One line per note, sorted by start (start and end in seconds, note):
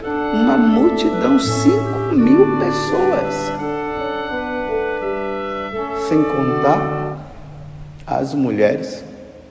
0.00 1.43 D4
0.00 0.75 D4
0.00 1.07 A4
0.00 0.72 F#5
0.72 1.43 A3
0.72 2.15 E5
1.09 1.43 B4
1.43 2.15 A2
1.43 2.15 C#4
1.43 1.79 A4
1.82 2.17 G4
2.15 2.86 D3
2.15 5.71 D4
2.15 2.88 F#4
2.15 3.23 D5
2.86 3.57 G3
2.86 3.59 B4
3.23 3.58 E5
3.57 3.93 D4
3.57 4.31 A4
3.57 5.00 F#5
3.97 4.30 C#4
4.30 4.66 B3
4.30 5.72 B4
4.67 5.01 A3
5.00 5.72 G3
5.00 6.08 E5
5.71 6.42 A3
5.71 6.43 C#4
5.71 7.14 A4
6.09 7.16 D5
6.42 7.13 D3
6.42 7.15 F#4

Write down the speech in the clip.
uma multidão, cinco mil pessoas. Sem contar as mulheres,